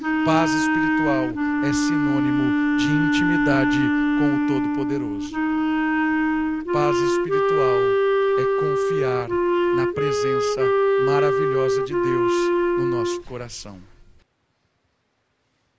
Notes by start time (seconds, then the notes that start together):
0.00 D#4
1.33 D4
5.30 D#4
6.65 F4
7.27 G4
9.27 F4
9.93 G#4
10.57 G4
11.89 F4